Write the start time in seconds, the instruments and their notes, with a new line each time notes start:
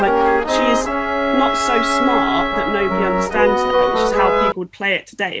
0.00 bassoon A#3, trombone C#4, flute G4, oboe A#4
0.25 oboe G#4
0.43 bassoon C4, trombone D#4, flute G#4, oboe D#5
0.85 trombone C#4, bassoon C#4, oboe E5
2.50 bassoon C#3
2.89 bassoon F#3, flute A#4
3.29 trombone B3, bassoon B3, flute F#4, oboe D#5
3.72 trombone F#4, flute B4
3.92 bassoon A3
4.10 bassoon G#3, trombone G#4, oboe E5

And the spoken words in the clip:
Like she is not so smart that nobody understands her, which is how people would play it today